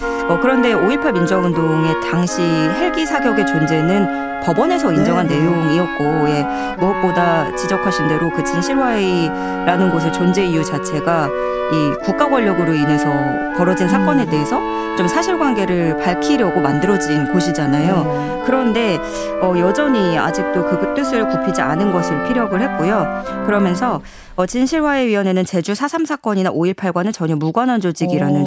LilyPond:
<<
  \new Staff \with { instrumentName = "flute" } { \time 4/4 \tempo 4 = 80 ais'4. c''8 cis''4 dis''4 | f''2 e''4 gis''4 | fis''4 a''4 gis''2 | fis''2 cis''4 d''4 |
e''4 fis''4 gis''4 a''4~ | a''4 fis''2.~ | fis''4 e''8 d''8 c''4 d''4 | e''4 d''2 c''4 | }
  \new Staff \with { instrumentName = "oboe" } { \time 4/4 f'2 ais'4 gis'4~ | gis'2. cis''4~ | cis''8 b'8 cis''4 d''4 cis''8 b'8 | ais'2. b'4 |
a'2 b'4 cis''4~ | cis''4 a'2. | b'2 a'4 g'8 f'8 | e'4 a'4 g'8 f'8 e'4 | }
  \new Staff \with { instrumentName = "clarinet" } { \time 4/4 cis'4. dis'8 f'4 dis'4 | cis'2. e'4 | cis'4 fis'2 f'4 | cis'2 fis'2 |
e'4 d'2 e'4~ | e'4 d'2.~ | d'4 e'2 d'4 | c'2 b4 g4 | }
  \new Staff \with { instrumentName = "bassoon" } { \time 4/4 ais2. c'4 | cis'4 cis4 cis'2 | a8 gis8 fis4 b4 cis'4 | fis2. b4 |
cis'4 d'4 b4 a4~ | a4 d2 d'8 cis'8 | b8 a8 gis4 a4 b4 | c'4 f4 g4 c4 | }
>>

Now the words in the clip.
어, 그런데 5.18 민주화운동의 당시 헬기 사격의 존재는 법원에서 인정한 네, 네. 내용이었고, 예, 무엇보다 지적하신 대로 그 진실화해라는 곳의 존재 이유 자체가 이 국가 권력으로 인해서 벌어진 사건에 음. 대해서 좀 사실관계를 밝히려고 만들어진 곳이잖아요. 네. 그런데 어, 여전히 아직도 그 뜻을 굽히지 않은 것을 피력을 했고요. 그러면서 어, 진실화해위원회는 제주 4.3 사건이나 5.18과는 전혀 무관한 조직이라는 오.